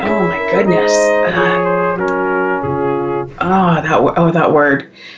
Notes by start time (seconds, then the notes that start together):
0.00 C#4 E4 G#4 E5
0.36 A#4
0.64 G#3 D#4 C5 D#5
1.33 F3 G#4 C#5
1.65 C5
1.96 F#3 C#4 F#4 A#4
2.62 C#3 F4 G#4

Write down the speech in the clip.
Oh my goodness. Uh, oh that oh that word.